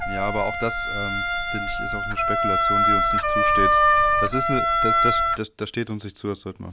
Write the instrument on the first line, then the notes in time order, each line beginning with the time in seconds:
oboe
0.00 F5
2.16 E5
3.21 D5
4.31 E5